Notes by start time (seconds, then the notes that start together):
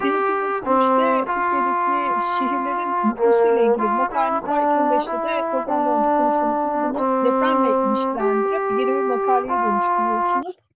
0.00 G4
0.65 C4
1.26 F4
3.16 A#3
3.78 F4
4.11 E4
4.46 D4
5.06 E4
5.67 D4
6.97 C4
8.19 G4
9.48 F4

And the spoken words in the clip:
1993'te Türkiye'deki şehirlerin nüfusuyla ilgili bir makaleniz var. 2005'te de programda önce konuştuğumuz gibi bunu depremle ilişkilendirip yeni bir makaleye dönüştürüyorsunuz.